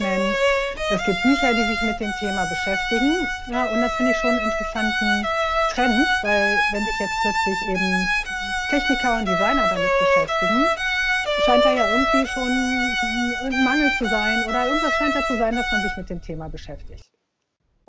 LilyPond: \new Staff \with { instrumentName = "violin" } { \time 4/4 \tempo 4 = 120 cis''4. dis''8 f''2 | fis''2. e''4~ | e''4. fis''4 e''4 fis''8~ | fis''8 gis''4 a''2 gis''8~ |
gis''8 fis''2 e''4 cis''8~ | cis''8 e''4 fis''4 d''4 e''8~ | e''8 fis''2~ fis''8 g''4 | fis''4 e''2 fis''4 | }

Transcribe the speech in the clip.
nennen. Es gibt Bücher, die sich mit dem Thema beschäftigen. Ja, und das finde ich schon einen interessanten Trend, weil wenn sich jetzt plötzlich eben Techniker und Designer damit beschäftigen, scheint da ja irgendwie schon ein Mangel zu sein oder irgendwas scheint da zu sein, dass man sich mit dem Thema beschäftigt.